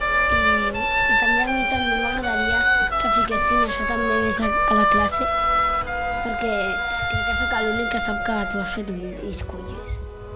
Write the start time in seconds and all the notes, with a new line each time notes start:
0.00 D5
0.73 A5
1.46 G5
2.22 F#5
2.91 E5
3.30 D5
3.67 C#5
4.41 D5
5.11 E5
5.86 F5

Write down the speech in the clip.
i, I també a mi també m'agradaria que fiquessin això també més a, a la classe perquè crec que sóc l'únic que sap que tu has fet un disco, Lluís.